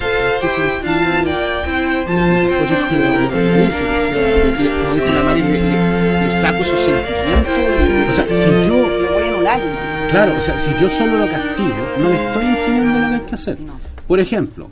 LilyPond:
<<
  \new Staff \with { instrumentName = "violin" } { \time 4/4 \tempo 4 = 145 f''4 g''4 a''4 g''4~ | g''4 a''4 g''2 | f''1 | e''4 f''2.~ |
f''2 g''2 | d''8 dis''8 d''2 g''4~ | g''1~ | g''4 f''2 g''4 | }
  \new Staff \with { instrumentName = "violin" } { \time 4/4 c''2 f''4 d''4 | c''2.~ c''8 ais'8 | a'4 ais'4 a'4 g'4~ | g'4 a'2. |
c''4 d''4 c''4 ais'4 | a'4 ais'2.~ | ais'1 | c''2 ais'2 | }
  \new Staff \with { instrumentName = "viola" } { \time 4/4 a'4 g'4 f'2 | e'4 f'4. d'8 e'4 | c'4 d'4 c'4 d'4 | c'1 |
f'4 ais'4 e'8 f'4 e'8 | f'2. dis'4~ | dis'1~ | dis'2 d'4 ais4 | }
  \new Staff \with { instrumentName = "cello" } { \time 4/4 f'4 e'4 d'8 c'8 ais4 | c'4 f4 c'4 c4 | f4 ais4 a4 ais4 | c'4 f2. |
a4 ais8 c'8 ais8 a8 g8 c'8 | f4 ais2 dis4~ | dis2 dis'4. d'8 | c'8 ais8 gis4 ais4 dis4 | }
>>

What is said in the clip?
O sea, ¿en qué sentido eh, metafórico lo, lo, lo dice? Que sea, le- le- como dijo la Mari, le, le, le saco esos sentimientos. Le, le- O sea, si yo Lo voy anulando. Claro, o sea, si yo solo lo castigo, no le estoy enseñando lo que hay que hacer. No. Por ejemplo,